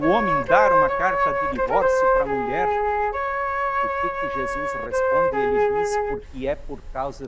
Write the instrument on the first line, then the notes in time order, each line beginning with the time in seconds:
flute
0.00 C#5
0.47 C5
0.88 C#5
1.57 C5
1.69 A#4
1.80 C5
2.25 G#4
3.12 C#5
4.91 C5
5.32 G#4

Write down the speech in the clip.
o homem dar uma carta de divórcio para a mulher? O que que Jesus responde? Ele diz porque é por causa